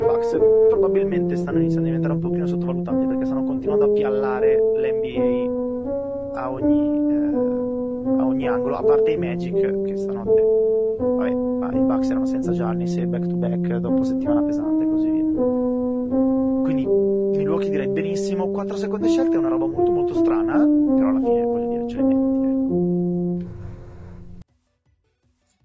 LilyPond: \new Staff \with { instrumentName = "tuba" } { \time 4/4 \tempo 4 = 82 ais8 a8 g8 f8 e4 f4 | c'4 gis4 a4 b4 | cis'4 d'4 b4 c'8 b8 | a8 f8 g4 a4 b4 |
c'4 f2 c'8 d'8 | dis'4 b4 c'4 g4~ | g2 e'4 f'8 e'8 | d'8 c'8 ais4 c'4 f4 | }